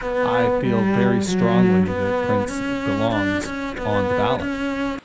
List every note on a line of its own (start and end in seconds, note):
0.01 0.63 B3
0.63 1.25 G3
1.27 1.86 F#3
1.86 2.49 B3
2.49 3.11 C#4
3.11 3.43 D4
3.45 3.76 C#4
3.77 4.39 B3
4.39 4.99 C#4